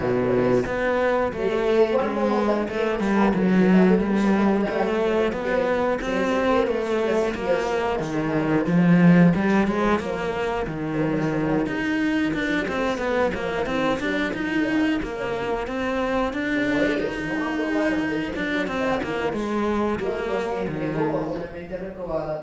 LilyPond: \new Staff \with { instrumentName = "cello" } { \time 4/4 \tempo 4 = 90 b,4 b4 a4 gis4 | a8 g8 fis4 g4 a4 | b4 c'4 a4 ais4 | dis4 f4 g8 gis8 ais4 |
dis4. dis'4 d'8 c'8 b8 | ais8 c'8 d'8 dis'4 ais4 c'8~ | c'8 d'4 dis'2 d'8 | c'8 ais8 gis4 ais4 dis4 | }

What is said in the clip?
naturaleza. Y de igual modo también los hombres, dejando el uso natural de la mujer, se encendieron en sus lascivias unos con otros, cometiendo hechos vergonzosos, hombres con hombres, y recibiendo en sí mismo la retribución debida a su extravío. Y como ellos no aprobaron tener en cuenta a Dios, Dios los entregó a una mente reprobada